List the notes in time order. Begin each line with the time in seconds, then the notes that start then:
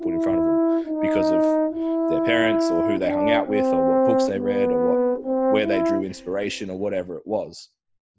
0.00 E4
0.84 D#4
1.71 E4
3.02 D4
3.45 C4
4.34 B3
5.23 C4
5.62 E4